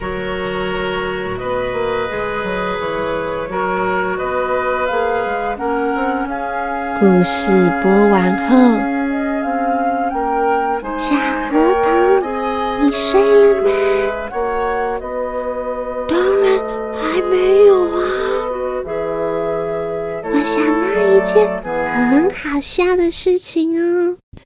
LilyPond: <<
  \new Staff \with { instrumentName = "flute" } { \time 4/4 \tempo 4 = 86 cis''2 dis''2 | cis''2 dis''4 f''4 | fis''4 f''2.~ | f''4 dis''8 f''4 g''4 gis''8~ |
gis''8 g''4 gis''4 e''4.~ | e''8 fis''4 dis''2~ dis''8~ | dis''2. e''4~ | e''4 cis''4 d''4 b'4 | }
  \new Staff \with { instrumentName = "oboe" } { \time 4/4 ais'2 b'2~ | b'4 ais'4 b'2 | ais'4 gis'2.~ | gis'2~ gis'8 ais'4 c''8~ |
c''8 cis''4 dis''4 cis''4 b'8~ | b'8 cis''4 b'2~ b'8~ | b'1~ | b'4 a'2 gis'4 | }
  \new Staff \with { instrumentName = "clarinet" } { \time 4/4 fis'2. gis'4~ | gis'4 fis'2 gis'4 | cis'1~ | cis'2.~ cis'8 dis'8~ |
dis'8 ais'4 gis'2~ gis'8~ | gis'8 fis'2.~ fis'8~ | fis'8 gis'4. a'8 fis'8 gis'4~ | gis'4 e'4 a4 b4 | }
  \new Staff \with { instrumentName = "bassoon" } { \time 4/4 fis2 b8 ais8 gis8 fis8 | e4 fis4 b4 ais8 gis8 | ais8 c'8 cis'4 cis2~ | cis8 cis'4 c'4 ais4 gis8~ |
gis8 ais4 c'4 cis'4 gis8~ | gis8 ais4 b2 a8~ | a8 gis4. b4 e4~ | e4 a4 fis4 e4 | }
>>